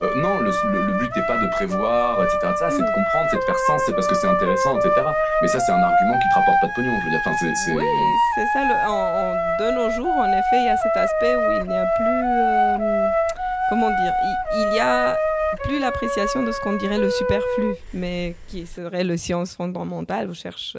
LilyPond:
\new Staff \with { instrumentName = "flute" } { \time 4/4 \tempo 4 = 108 d''2 e''4 d''4~ | d''4 e''4 c''4 d''4 | c''8 d''8 dis''4 f''4 g''4 | gis''2 ais''4 gis''4 |
e''2 fis''4. e''8 | dis''4 e''4 fis''4 e''4 | fis''2 dis''2 | cis''2~ cis''8 b'4. | }